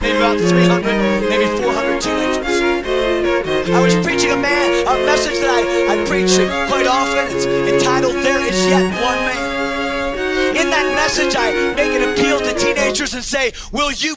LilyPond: <<
  \new Staff \with { instrumentName = "violin" } { \time 4/4 \tempo 4 = 148 c''4 cis''4 dis''8 cis''8 c''4 | cis''4 dis''4 f''4 dis''4 | cis''8 dis''8 c''4 ais'4 cis''4 | dis''4 cis''2~ cis''8 dis''8 |
f''8 dis''8 f''4 cis''2 | gis''4 ais''4 gis''4 f''4~ | f''4 fis''4 gis''2 | fis''4 gis''8 fis''8 f''8 dis''8 cis''8 dis''8 | }
  \new Staff \with { instrumentName = "violin" } { \time 4/4 gis'2 ais'4 gis'4 | fis'8 f'8 dis'4 gis'8 ais'8 c''4 | ais'8 c''8 a'4 f'4 ais'4 | c''4 ais'2~ ais'8 c''8 |
cis''8 c''8 cis''4 gis'2 | cis''2 dis''4 cis''4~ | cis''4. c''8 cis''4. c''8 | ais'4 gis'2 ais'8 c''8 | }
  \new Staff \with { instrumentName = "viola" } { \time 4/4 dis'4 f'4 dis'2 | cis'4 gis'8 fis'8 f'4 fis'8 f'8~ | f'8 fis'8 f'8 dis'8 cis'4 f'4 | fis'4 f'2 fis'4 |
gis'8 fis'8 gis'4 f'2~ | f'4 fis'4 gis'2~ | gis'4 fis'4 f'8 fis'8 gis'8 f'8 | fis'8 f'8 dis'4 cis'8 dis'8 f'8 fis'8 | }
  \new Staff \with { instrumentName = "cello" } { \time 4/4 gis4 f4 g4 gis4 | ais4 c'4 cis'4 a4 | ais8 dis8 f4 ais,4 ais4 | a4 ais4. gis8 fis4 |
cis'2 cis2 | cis'4 fis4 c'4 cis'4~ | cis'4 dis'4 cis'8 dis'8 f'8 cis'8 | dis'8 cis'8 c'4 cis'8 c'8 ais8 gis8 | }
>>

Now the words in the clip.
maybe about 300, maybe 400 teenagers. I was preaching a man a message that I, I preach quite often. It's entitled There is Yet One Man. In that message, I make an appeal to teenagers and say, Will you